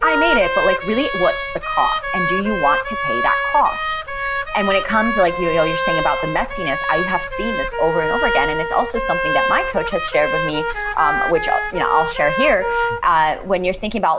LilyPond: \new Staff \with { instrumentName = "oboe" } { \time 4/4 \tempo 4 = 148 ais'4 c''4 cis''2 | dis''4 cis''4 c''4 cis''4~ | cis''4 dis''4 cis''4 dis''4 | cis''4 c''2. |
cis''2 c''4 ais'4~ | ais'2 c''2 | ais'8 dis''8 c''4 ais'8 gis'8 g'4 | gis'4 ais'4 c''4 ais'4 | }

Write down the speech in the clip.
i made it but like really what's the cost and do you want to pay that cost? And when it comes to like you know you're saying about the messiness i have seen this over and over again and it's also something that my coach has shared with me um, which you know i'll share here uh, when you're thinking about